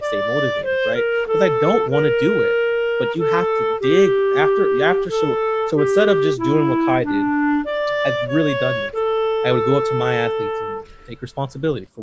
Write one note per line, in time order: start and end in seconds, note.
0.00 0.64 D5
0.64 0.94 C5
0.94 1.26 A#4
1.27 1.89 A4
1.89 3.17 A#4
3.17 3.80 A4
3.80 5.08 G4
5.08 5.72 A4
5.74 6.37 G4
6.37 7.01 E4
7.02 7.64 D4
7.64 8.27 D5
8.27 8.91 C#5
8.93 10.84 A4